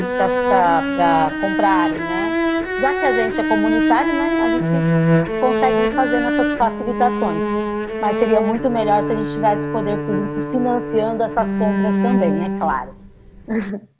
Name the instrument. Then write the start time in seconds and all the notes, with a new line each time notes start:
cello
0.00 B3
0.64 C#4
1.29 D#4
1.98 E4
2.64 F#4
3.31 D#4
3.95 E4
4.60 E3
5.26 A3
5.91 D4
6.59 G#3
7.88 A3
8.57 D3
11.37 G3